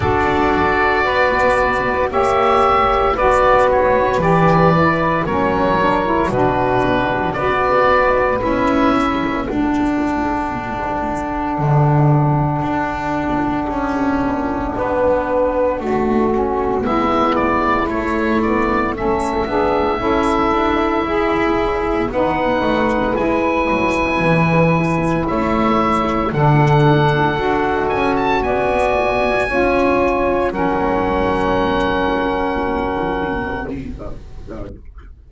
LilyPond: <<
  \new Staff \with { instrumentName = "oboe" } { \time 4/4 \tempo 4 = 57 d''2 e''4 d''8 cis''8 | d''4 cis''4 b'4 d''4 | e''4 fis''2.~ | fis''1 |
e''8 d''8 cis''8 d''8 e''2~ | e''4 fis''4 gis''2 | e''4 fis''4. gis''16 a''16 gis''4~ | gis''4 fis''2. | }
  \new Staff \with { instrumentName = "saxophone" } { \time 4/4 a'4 b'4 cis''4 b'4~ | b'4 ais'4 fis'4 b'4~ | b'8 a'2.~ a'8~ | a'2 b'4 fis'4 |
e'2 a'8 gis'8 a'4 | gis'4 b'2. | cis''4 a'2 d''4 | cis''4 ais'2. | }
  \new Staff \with { instrumentName = "saxophone" } { \time 4/4 fis'2 g'4 fis'4 | g'8 e'8 cis'8 d'16 e'16 d'4 fis'4 | e'4 d'2.~ | d'2.~ d'8 cis'8 |
b4 a8 b8 cis'8 d'8 e'4~ | e'4 dis'4 e'2~ | e'4 d'4 fis'2 | f'4 cis'2. | }
  \new Staff \with { instrumentName = "double bass" } { \time 4/4 d'4 b4 ais4 b4 | e4 fis4 b,4 b4 | cis'4 d'2 d4 | d'4 cis'4 b4 a4 |
gis4 a4. b8 cis'8 d'8 | e'4 b8 a8 gis8 fis8 e4 | a4 d4 d'8 cis'8 b4 | cis'4 fis2. | }
>>